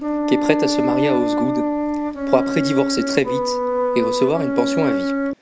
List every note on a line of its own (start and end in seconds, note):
0.00 2.14 D4
2.14 3.21 C#4
3.23 4.31 B3
4.31 5.33 C#4